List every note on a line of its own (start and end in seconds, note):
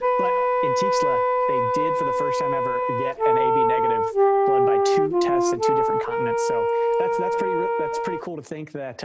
0.00 3.15 B4
3.17 4.12 A4
4.12 5.08 G4
5.08 5.56 F4
5.56 6.05 A4
6.06 8.22 A#4